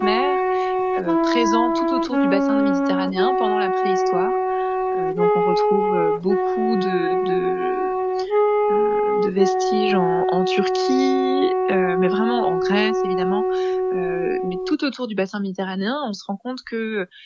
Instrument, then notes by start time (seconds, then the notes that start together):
saxophone
0.00 F#4
1.03 E4
2.07 C#4
3.12 F#4
5.14 G#4
6.23 F#4
8.26 G#4
9.31 F#4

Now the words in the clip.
mère, euh, présent tout autour du bassin méditerranéen pendant la préhistoire. Euh, donc on retrouve beaucoup de, de, euh, de vestiges en, en Turquie, euh, mais vraiment en Grèce évidemment, mais tout autour du bassin méditerranéen, on se rend compte que